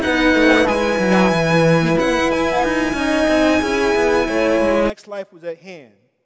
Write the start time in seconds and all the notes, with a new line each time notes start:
0.00 B3 D#4 B4 F#5
0.34 A3
0.67 G#3 E4 G#5
0.99 F#3
1.31 E3
1.98 E4 F#5
2.30 G#5
2.63 D#4
2.93 C#4 D#4 D#5
3.27 C4
3.60 C#4 E4 G#4
3.95 B3
4.26 A3 C#5
4.60 G#3